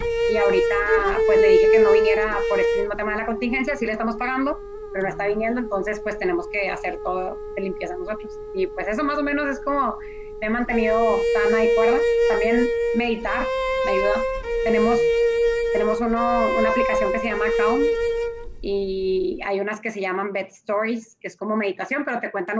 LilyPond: \new Staff \with { instrumentName = "viola" } { \time 4/4 \tempo 4 = 104 ais'4. a'16 g'16 a'2 | ais'4 gis'2.~ | gis'1~ | gis'1~ |
gis'2~ gis'8 ais'4.~ | ais'2. c''4~ | c''4 ais'2. | c''2 ais'2 | }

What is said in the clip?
Y ahorita pues le dije que no viniera por este mismo tema de la contingencia, sí le estamos pagando, pero no está viniendo, entonces pues tenemos que hacer todo de limpieza nosotros. Y pues eso más o menos es como me he mantenido sana y cuerda. También meditar me ayuda. Tenemos, tenemos uno, una aplicación que se llama Calm y hay unas que se llaman Bed Stories, que es como meditación, pero te cuentan